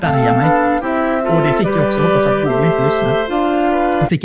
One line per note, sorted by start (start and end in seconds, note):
0.00 0.40 A3
0.00 0.39 C4
0.00 0.81 A4
0.00 0.84 F5
0.39 0.80 B3
0.39 0.80 D4
0.80 1.63 C4
0.80 1.21 E4
0.80 1.22 G4
0.80 1.63 E5
1.21 1.62 F4
1.21 1.64 A4
1.63 2.46 G3
1.63 3.26 G4
1.63 2.46 B4
1.63 2.45 D5
2.45 3.28 A3
2.45 3.71 C5
2.45 3.27 E5
3.26 4.09 D4
3.26 4.09 F4
3.26 4.09 F5
3.71 4.09 B4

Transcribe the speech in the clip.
bärga mig. Och det fick jag också. Hoppas att Google inte lyssnar. Jag fick